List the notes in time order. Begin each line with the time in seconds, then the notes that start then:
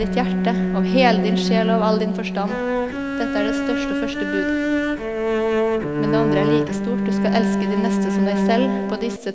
0.01 F#3
2.48 B3
2.92 C#4
4.14 D4
4.98 A3
5.83 D3
6.69 G3